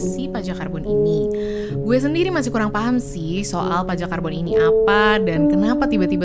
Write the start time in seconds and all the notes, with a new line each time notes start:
0.00 F#3
0.84 G#3
1.69 C#3
3.59 F#3
4.48 A3
5.35 D4